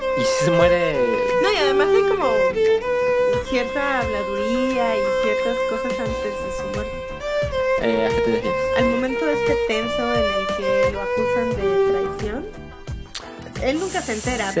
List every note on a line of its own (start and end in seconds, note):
0.00 0.92 C5
0.92 1.55 B4
1.58 2.20 G4
2.21 2.53 C5
2.53 2.81 A4
2.81 3.43 B4
3.45 7.20 C5
7.20 7.51 D5
7.51 7.81 C5
7.81 8.41 A#4
8.41 9.04 C5
9.08 9.70 A#4
9.71 10.61 D5
10.61 10.92 C5
10.94 11.57 B4
11.59 12.21 G4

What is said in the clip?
y si se muere... No, y además hay como cierta habladuría y ciertas cosas antes de su muerte. eh, ¿A qué te refieres? Al momento este tenso en el que lo acusan de traición, él nunca se entera, Sí.